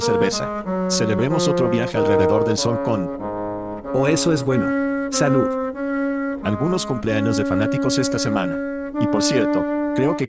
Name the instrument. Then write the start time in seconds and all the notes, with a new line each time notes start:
bassoon
0.00 A#3
0.31 G#3
0.64 F#3
1.27 F3
1.92 D#3
2.56 C#3
3.18 G#2
3.82 C#3
4.47 C#4
5.11 C4
5.73 C#4
6.42 G#3
7.04 C#4
8.92 D4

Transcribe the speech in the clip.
cerveza. Celebremos otro viaje alrededor del sol con... Oh, eso es bueno. Salud. Algunos cumpleaños de fanáticos esta semana. Y por cierto, creo que